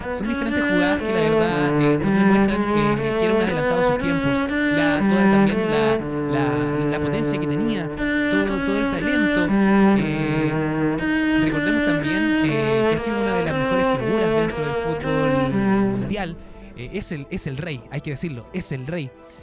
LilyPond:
\new Staff \with { instrumentName = "cello" } { \time 4/4 \tempo 4 = 120 b8 cis'8 d'4 a4 d4 | g4 gis4 a4 b4 | cis'4 d'4 g4 a4 | d1 |
d'4 cis'4 d'4 g4 | dis2 dis'4 d'4 | dis'4 a4 ais4 c'4 | a4 ais4 c'4 g4 | }